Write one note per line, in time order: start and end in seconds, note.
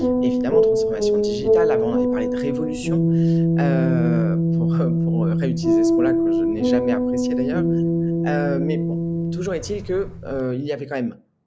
0.00 0.47 B3
0.49 0.96 A3
0.96 1.43 G#3
1.44 1.91 A3
1.91 2.83 B3
2.83 5.63 E3
5.63 6.57 E4
6.59 7.52 B3
7.52 9.40 E3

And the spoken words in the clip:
évidemment transformation digitale. Avant, on avait parlé de révolution, pour, pour réutiliser ce mot-là que je n'ai jamais apprécié d'ailleurs. mais bon, Toujours est-il qu'il euh, y avait quand même